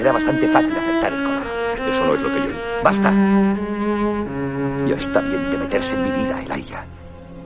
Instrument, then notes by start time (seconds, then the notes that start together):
cello
0.00 D#4
0.69 E4
1.07 C#4
1.42 A#3
1.78 C4
2.13 C#4
2.50 A#3
2.86 G3
3.55 G#3
4.26 C#3
4.99 C#4
5.70 C4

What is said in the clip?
Era bastante fácil acertar el color. Eso no es lo que yo vi. ¡Basta! Ya está bien de meterse en mi vida, Elijah.